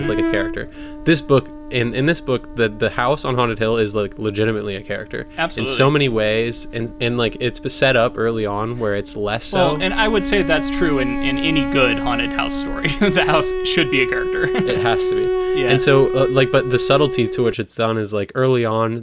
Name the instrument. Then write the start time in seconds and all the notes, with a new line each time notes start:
viola
0.00 E4
0.56 D4
9.61 C#4
13.01 F#4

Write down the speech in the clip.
is like a character this book in in this book the the house on haunted hill is like legitimately a character Absolutely. in so many ways and and like it's set up early on where it's less so and I would say that's true in in any good haunted house story. the house should be a character. it has to be Yeah. and so uh, like but the subtlety to which it's done is like early on